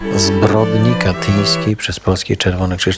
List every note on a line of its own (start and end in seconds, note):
0.00 0.55 G3
0.00 0.59 C#4
0.00 0.54 E4
0.00 0.56 A4
0.55 1.12 F3
0.55 1.12 D4
0.55 0.85 A4
0.55 1.10 D5
0.87 1.16 B4
1.10 1.71 E3
1.10 1.69 G4
1.10 1.71 C#5
1.10 1.67 E5